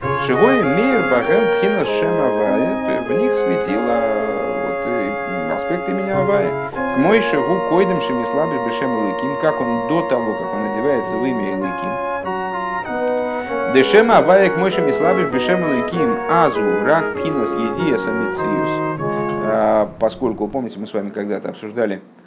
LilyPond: <<
  \new Staff \with { instrumentName = "trumpet" } { \time 4/4 \tempo 4 = 98 cis''8 dis''8 f''4 g''4 gis''4~ | gis''4. fis''8 f''2~ | f''2. gis''4 | ais''1~ |
ais''2. gis''4 | ais''4 fis''2. | e''4 dis''4 cis''4 b'8 ais'8 | gis'4 ais'4 c''4 cis''4 | }
  \new Staff \with { instrumentName = "horn" } { \time 4/4 gis'4 cis''2 c''4 | dis''4 c''4 cis''2~ | cis''2 gis'4 cis''4~ | cis''1~ |
cis''1~ | cis''4 b'4 cis''8 b'8 ais'4 | gis'4 fis'8 gis'8 ais'4 dis'4 | f'4 fis'2 f'4 | }
  \new Staff \with { instrumentName = "trombone" } { \time 4/4 f'8 fis'8 gis'4 ais'4 dis'4~ | dis'4 gis'2.~ | gis'2 f'8 e'8 f'4~ | f'1~ |
f'4 fis'2 f'4 | fis'8 f'8 dis'4 cis'4 dis'8 cis'8 | b8 cis'8 dis'8 e'8 fis'4 gis'4 | cis'2 dis'4 gis4 | }
  \new Staff \with { instrumentName = "tuba" } { \time 4/4 cis4 cis'8 c'8 ais4 gis4 | c'4 gis4 cis'2~ | cis'2 cis4 c'8 ais8~ | ais1~ |
ais2 fis4 cis'4 | fis4 b4 ais8 gis8 fis4 | gis8 ais8 b4 ais4 gis4 | cis'8 gis8 fis4 dis4 cis4 | }
>>